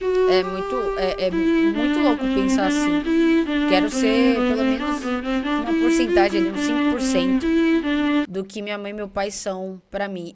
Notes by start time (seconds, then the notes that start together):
0.01 F#4
0.42 G4
1.31 E4
1.74 D4
2.17 C4
2.60 D4
3.05 E4
3.46 D4
3.92 C4
4.34 B3
4.55 C4
4.78 D4
5.02 B3
5.23 C4
5.43 D4
5.66 E4
6.07 F4
6.31 E4
6.54 D4
6.96 C4
7.42 E4
7.82 D4